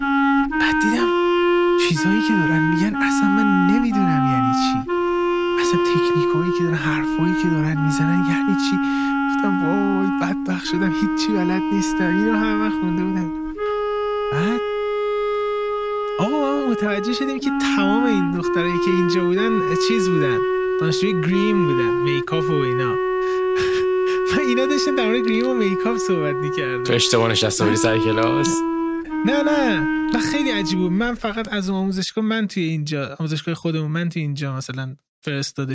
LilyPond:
\new Staff \with { instrumentName = "clarinet" } { \time 4/4 \tempo 4 = 62 cis'8 dis'8 f'4 dis'4 cis'4 | c'4 f'2 dis'4 | cis'2. dis'4~ | dis'2 gis'2~ |
gis'2 cis'4 f'4 | fis'2 f'4 fis'4~ | fis'1~ | fis'8 e'4. dis'2 | }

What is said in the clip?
بعد دیدم چیزهایی که دارن میگن اصلا من نمی‌دونم یعنی چی. اصلا تکنیکایی که دارن حرفایی که دارن می‌زنن یعنی چی؟ گفتم وای بدبخ شدم هیچی بلد نیستم. اینو همه خونده بودم. بعد آقا ما متوجه شدیم که تمام این دخترایی که اینجا بودن چیز بودن. دانشجوی گریم بودن میکاپ و اینا. من اینا داشتن در مورد گریم و میکاپ صحبت می‌کردن. تو اشتباه نشسته بودی سر کلاس؟ نه نه. نه خیلی عجیب بود. من فقط از اون آموزشگاه من توی اینجا آموزشگاه خودمون من توی اینجا مثلا فرستاده